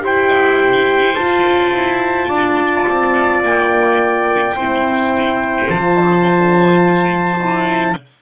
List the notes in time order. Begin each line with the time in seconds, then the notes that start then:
0.00 E4 G4 C5 G5
1.15 F4 A5
1.72 E4
2.28 D4 D5
2.87 C4
3.42 A#3 G5
4.54 C4 E4 C5
5.68 F3 F4 A5
7.39 E4